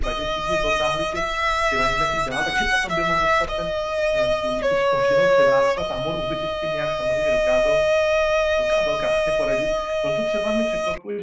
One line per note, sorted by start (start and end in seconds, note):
0.03 1.14 D#5
1.14 2.30 E5
2.30 2.88 F#5
2.88 3.46 E5
3.48 4.62 D#5
4.62 5.77 C#5
5.77 10.96 D#5